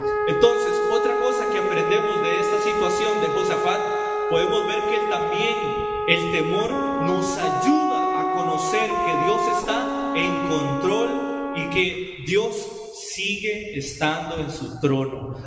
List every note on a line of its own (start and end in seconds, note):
0.00 6.67 G#4
6.69 7.40 C#4
7.40 8.88 F#4
8.88 9.62 F4
9.65 11.87 C#4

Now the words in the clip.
Entonces, otra cosa que aprendemos de esta situación de Josafat, podemos ver que también el temor nos ayuda a conocer que Dios está en control y que Dios sigue estando en su trono.